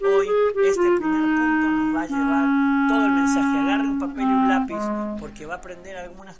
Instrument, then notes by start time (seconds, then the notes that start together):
clarinet
0.00 G4
0.25 G#4
0.54 G4
0.75 F4
0.99 D#4
2.09 C#4
4.15 C4
4.66 G#3